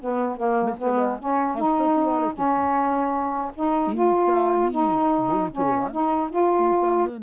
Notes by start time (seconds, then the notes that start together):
0.00 B3
0.36 A#3
0.78 B3
1.18 C#4
1.56 D#4
2.33 C#4
3.54 D#4
3.93 F4
4.70 D#4
5.50 C#4
5.90 D#4
6.29 F4